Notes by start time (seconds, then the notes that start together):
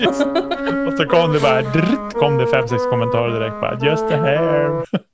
0.00 C#3
0.53 C#4
1.06 B3
1.39 A3
1.62 G#3
2.13 A#3
2.68 B3
3.25 G#3
3.79 A3
4.33 E3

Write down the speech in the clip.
Och så kom det bara, drrt, kom det fem, sex kommentarer direkt bara, just a hair.